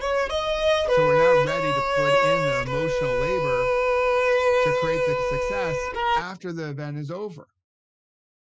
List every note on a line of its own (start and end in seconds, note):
0.00 0.29 C#5
0.29 0.88 D#5
0.88 1.46 B4
1.46 2.65 C#5
2.66 5.93 B4
5.94 6.22 A#4